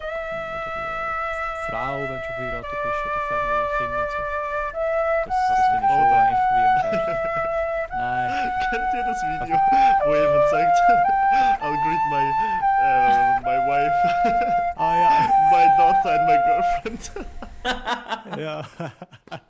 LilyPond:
\new Staff \with { instrumentName = "flute" } { \time 4/4 \tempo 4 = 114 e''1~ | e''4 d''2.~ | d''4 e''4 fis''4 g''4 | fis''4 e''2 fis''4~ |
fis''2 g''4 d''4 | f''4 g''4 a''2 | g''4. f''2~ f''8 | a''4 g''4. f''4. | }